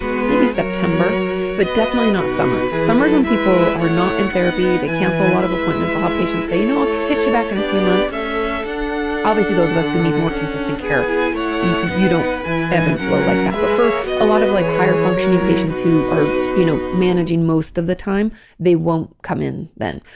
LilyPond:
<<
  \new Staff \with { instrumentName = "violin" } { \time 4/4 \tempo 4 = 111 b'4 cis''2 dis''4 | b'2 e''4 fis''4~ | fis''4 gis''4 e''2 | cis''2 d''4 e''4 |
fis''1 | gis''4 fis''2 gis''4 | fis''4 e''4 dis''4 cis''4~ | cis''4 b'2. | }
  \new Staff \with { instrumentName = "violin" } { \time 4/4 fis'8 f'8 ais'2 b'4 | fis'4 gis'8 a'8 b'4 cis''4 | b'1 | a'2 g'4 a'4~ |
a'1 | gis'4 cis''4 b'2 | ais'4 b'8 cis''8 dis''8 b'4. | ais'4 fis'2. | }
  \new Staff \with { instrumentName = "viola" } { \time 4/4 b4 fis'2. | dis'4 e'2. | dis'4 e'2.~ | e'2 d'4 a4 |
d'1~ | d'8 e'4. dis'4 e'8 dis'8 | cis'4 gis'4 fis'4 gis'4 | fis'8 e'8 dis'2. | }
  \new Staff \with { instrumentName = "cello" } { \time 4/4 gis4 fis2 b4 | b,4 e8 fis8 gis4 a4 | b4 e4 gis2 | a2 b4 cis'4 |
d'2 d4 cis'4 | b4 a4 b4 e4 | fis4 gis8 ais8 b4 e4 | fis4 b,2. | }
>>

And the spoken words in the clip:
maybe September, but definitely not summer. Summer is when people are not in therapy. They cancel a lot of appointments. I'll have patients say, you know, I'll hit you back in a few months. Obviously, those of us who need more consistent care, you, you don't ebb and flow like that. But for a lot of like higher functioning patients who are, you know, managing most of the time, they won't come in then.